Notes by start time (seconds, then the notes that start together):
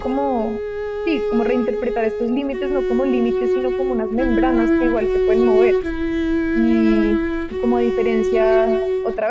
0.00 G#4
2.52 F#4
4.17 E4
4.98 F#4
5.82 E4
7.50 F#4